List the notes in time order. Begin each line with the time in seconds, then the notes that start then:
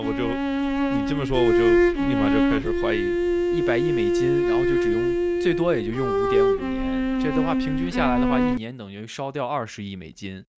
0.00 C#4
1.34 F4
1.95 C#4
2.63 F4
5.94 G4
6.58 C4
7.93 B3